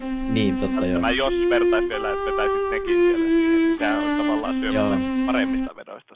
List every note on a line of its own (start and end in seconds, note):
0.00 1.26 C4
1.26 1.89 F4
1.92 2.86 G4
2.86 3.14 F4
3.14 3.77 E4
3.79 4.42 D4
4.44 5.68 C4